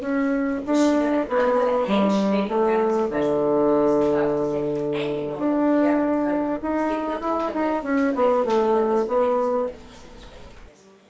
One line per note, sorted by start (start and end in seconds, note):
0.00 0.61 C#4
0.66 1.27 D4
1.28 1.86 B3
1.86 2.48 G3
2.48 3.09 A3
3.09 5.37 D3
5.37 6.60 D4
6.61 7.20 D#4
7.20 7.51 E4
7.54 7.83 D#4
7.83 8.13 C#4
8.14 8.44 B3
8.44 9.05 A3
9.07 9.68 B3